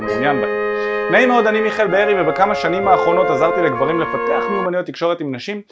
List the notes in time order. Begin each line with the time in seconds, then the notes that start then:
0.00 G#3 G#4 C5 D#5
1.88 C#4 C#5 F5
2.81 A3 F4 C5
3.74 A#3 A#4 C#5